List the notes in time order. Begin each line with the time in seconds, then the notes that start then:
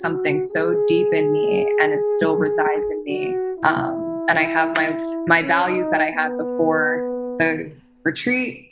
0.00 F#4
0.49 G#4
3.05 F#4
3.56 E4
5.40 C#4
5.63 D#4
6.12 B3